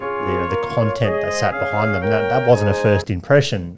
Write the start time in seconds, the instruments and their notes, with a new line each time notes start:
0.00 tuba C#4, trombone F4, horn G#4, trumpet C#5
0.27 tuba C4
0.48 tuba A#3, horn A#4
0.76 horn C#5
1.01 tuba G#3, trombone G#4, trumpet D#5
1.27 horn C5
1.51 tuba C#4, horn C#5, trumpet F5
2.01 tuba A#3, trombone A#4, trumpet G5
2.52 tuba G#3, trombone D#4, horn C5, trumpet G#5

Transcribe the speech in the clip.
the you know the content that sat behind them. That that wasn't a first impression.